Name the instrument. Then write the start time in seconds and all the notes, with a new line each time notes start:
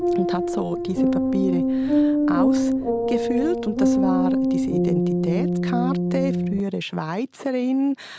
tuba
0.00 F4
0.96 C4
1.87 D4
2.34 C4
2.84 A#3
3.76 C4
4.69 F3